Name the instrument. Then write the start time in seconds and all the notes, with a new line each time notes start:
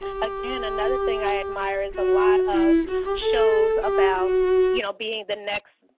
viola
0.01 G4
1.94 F#4
2.53 E4
2.88 F#4
3.05 G4
3.21 A4
3.82 G4
4.16 F#4